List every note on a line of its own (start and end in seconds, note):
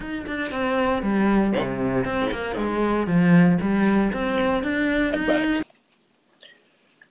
0.00 0.25 D#4
0.27 0.51 D4
0.51 1.02 C4
1.02 1.53 G3
1.56 2.05 C3
2.05 2.30 C4
2.31 2.55 A#3
2.55 3.06 G#3
3.06 3.58 F3
3.61 4.12 G3
4.12 4.63 C4
4.63 5.13 D4
5.13 5.63 D#4